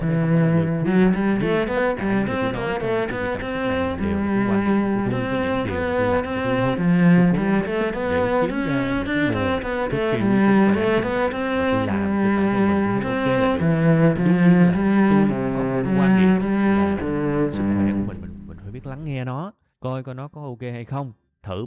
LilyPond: \new Staff \with { instrumentName = "cello" } { \time 4/4 \tempo 4 = 106 e4. fis8 g8 a8 b8 g8 | c'8 ais8 a8 b8 c'4 g4~ | g4 c'4 b4 c'4 | f4 g8 a8 b4 cis'4 |
d'8 c'8 b8 a8 g4 a8 b8 | c'4 g2 c'4 | e4 f4 g4 c4 | fis4 g4 d4 g,4 | }